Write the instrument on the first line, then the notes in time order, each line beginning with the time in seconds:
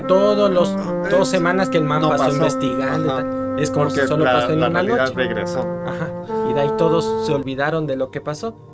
bassoon
0.00 C4
0.57 G3
0.84 F3
1.10 C4
5.13 F3
6.27 A3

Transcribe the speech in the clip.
que todos los Es- dos semanas que el man no pasó, pasó. investigando, y tal, es como Porque si solo la, pasó en la una noche. regresó. Ajá. Y de ahí todos se olvidaron de lo que pasó